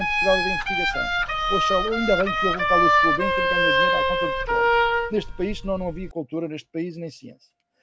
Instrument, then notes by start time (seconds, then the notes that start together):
oboe
0.00 G#5
0.65 G5
0.93 F5
1.28 D#5
1.91 F5
2.25 D#5
2.58 D5
3.19 C5
4.47 A#4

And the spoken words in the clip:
em Portugal e da investigação. Oxalá, ainda bem que houve um Carlos Gulbenkian e ganhou dinheiro à conta do petróleo. Neste país, senão não havia cultura neste país nem ciência.